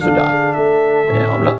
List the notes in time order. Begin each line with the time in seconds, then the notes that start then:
0.00 D3 D4 A4 F5
0.29 G#4
0.52 A3 A4 E5
1.08 A2 C#4
1.34 G4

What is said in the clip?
sådär. Det är,